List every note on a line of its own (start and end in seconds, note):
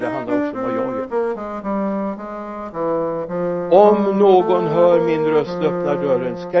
0.00 0.26 D#4
0.27 0.53 D4
0.53 1.08 C4
1.10 1.35 A#3
1.35 1.62 G#3
1.62 2.16 G3
2.16 2.71 G#3
2.72 3.27 E3
3.28 3.82 F3
3.82 4.37 G3
4.37 4.89 A3
4.89 5.44 A#3
5.45 6.54 F3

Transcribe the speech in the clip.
det handlar också om vad jag gör. Om någon hör min röst och öppnar dörren ska